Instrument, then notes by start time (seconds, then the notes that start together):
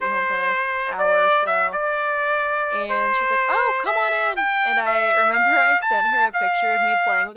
trumpet
0.00 C5
0.98 D5
1.46 E5
1.72 D5
2.88 C5
3.85 E5
4.36 G5
4.85 E5
5.32 F5
5.81 A5
6.33 F5